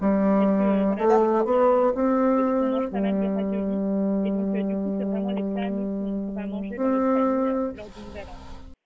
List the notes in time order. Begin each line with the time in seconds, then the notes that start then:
0.00 G3
0.98 A3
1.44 B3
1.94 C4
2.90 G3
6.76 C4